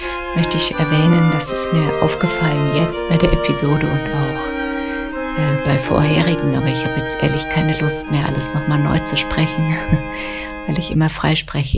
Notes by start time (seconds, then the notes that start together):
0.00 F4 C5 G#5
0.38 D#4
0.70 B3 D4 D5 G5
1.08 F5
1.45 C4 G4 C5 D#5
1.84 A#3
2.18 A3 F4 F5
2.54 D#5
2.91 A#3 A#4 D5
3.65 D#4 G5
4.38 C#4
5.11 C4 C5 G#5
5.82 D4 F4 A#4
6.57 D#4 G5
7.30 D#3
8.03 G#3 C5 G#5